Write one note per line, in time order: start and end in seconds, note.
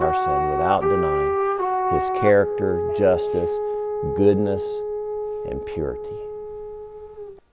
0.00 0.78 F#4
0.81 1.58 G4
1.58 2.33 F#4
2.33 7.39 G#4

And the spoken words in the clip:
our sin without denying his character, justice, goodness, and purity.